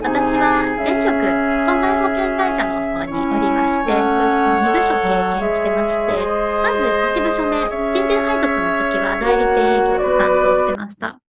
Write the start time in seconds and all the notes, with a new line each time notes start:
0.00 C3 D#4 G#4 G#5
0.77 C#3 C#4 E5
3.06 C#4 E4 C#5 G#5
3.84 A3 C#4 F#5
4.60 G#3 A4
5.02 F#3
5.37 G#3 G#4 E5
6.16 C5 D#5
7.69 C#4 C#5 E5
9.21 A#3 F#4 F#5
9.98 B3 B4 D5